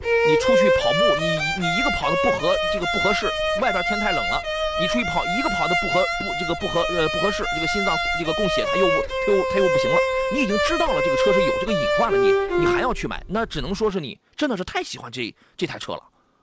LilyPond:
\new Staff \with { instrumentName = "violin" } { \time 4/4 \tempo 4 = 149 ais'4 c''4 d''4 dis''8 g''8 | f''4 cis''4 dis''4 f''4 | dis''4 f''2 dis''4~ | dis''8 f''2.~ f''8~ |
f''8 dis''2 f''4.~ | f''8 dis''4 cis''4 c''4.~ | c''2 d''8 dis''8 c''4~ | c''4 d''4 g'4 f'4 | }